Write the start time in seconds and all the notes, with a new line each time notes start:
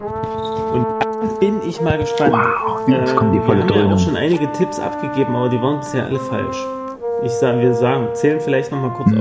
0.00 A3
1.75 A#3
2.58 A3
4.34 D4
6.11 C4
6.98 A#3
8.70 F4